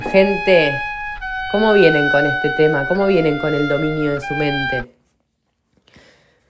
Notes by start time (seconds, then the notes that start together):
0.00 G#5
1.20 F#5
2.99 F5
4.21 G5